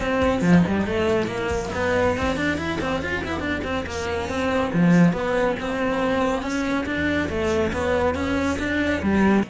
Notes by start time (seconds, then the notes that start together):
0.00 C4
0.41 F3
0.66 G3
0.86 A3
1.26 A#3
1.74 B3
2.17 C4
2.36 D4
2.57 E4
2.81 C4
3.02 F4
3.24 E4
3.40 D4
3.64 C4
3.86 A#3
4.28 C4
4.73 F3
5.12 B3
5.59 C4
6.42 C#4
6.86 D4
7.29 A3
7.72 B3
8.14 C#4
8.59 D4
9.02 G3